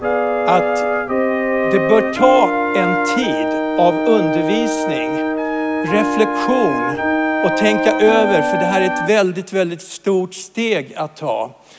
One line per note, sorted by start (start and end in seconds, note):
0.00 1.07 B3
0.00 1.06 G#4
0.00 1.07 D5
0.00 1.09 F5
1.06 2.15 C4
1.06 2.14 G4
1.06 2.15 C5
1.06 2.15 D#5
2.15 3.22 D4
2.15 3.21 F4
2.15 7.49 A#4
2.15 3.21 F5
3.21 5.87 D#4
3.21 5.90 D#4
3.21 5.35 G5
5.36 6.96 G#5
5.87 6.98 D4
5.87 6.94 F4
6.94 8.01 D#4
6.94 9.09 G5
7.00 8.05 D#4
7.49 8.02 C5
8.04 9.09 B3
8.04 9.09 D4
8.04 9.09 D5